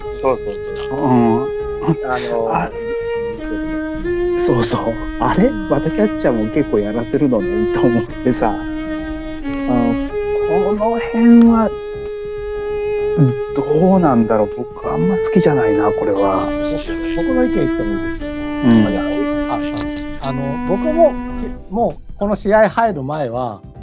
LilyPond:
\new Staff \with { instrumentName = "viola" } { \time 4/4 \tempo 4 = 89 gis'1 | ais'4 dis'4 f'4 dis'4~ | dis'2. f'4 | dis'2 cis'4 gis'4 |
ais'4 gis'2.~ | gis'2 a'2 | d'4 e'2 d'4~ | d'2 b2 | }